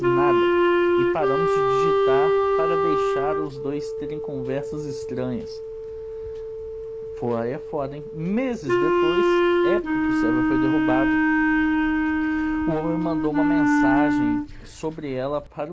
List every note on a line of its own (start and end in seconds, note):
0.00 1.15 F4
1.18 3.48 G4
3.48 8.66 A4
8.66 9.81 F4
9.82 13.28 D#4
13.30 14.45 D4